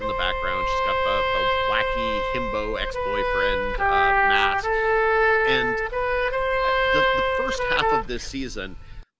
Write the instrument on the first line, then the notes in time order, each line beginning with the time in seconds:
oboe
0.00 C5
2.93 B4
3.78 G4
4.62 A4
5.92 B4
6.31 C5
7.57 B4
7.80 A4